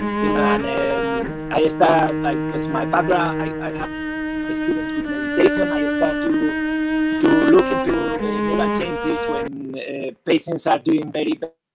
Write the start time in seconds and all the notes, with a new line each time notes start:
0.00 G#3
0.59 A#3
1.27 D#3
3.81 D#4
5.04 D4
6.31 D#4
7.24 D4
7.54 C4
7.89 A#3
8.19 G#3
8.82 A#3